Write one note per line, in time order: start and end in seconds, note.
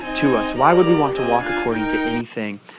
0.00 0.56 C4
0.00 0.58 D#4
0.00 0.56 D#5
0.00 0.55 G#5
0.55 1.12 A#3
0.55 1.42 G4
0.55 1.12 D5
0.55 1.11 A#5
1.13 1.39 C4
1.13 1.41 D#5
1.13 1.71 G#5
1.39 1.67 D4
1.39 1.67 F4
1.39 1.70 F5
1.67 2.21 D#4
1.67 2.21 A#4
1.67 2.21 G5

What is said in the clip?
to us. Why would we want to walk according to anything